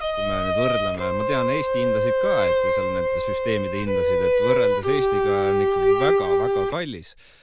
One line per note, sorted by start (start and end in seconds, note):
0.00 0.97 D#5
0.98 3.86 C5
3.86 4.83 B4
4.83 6.73 G4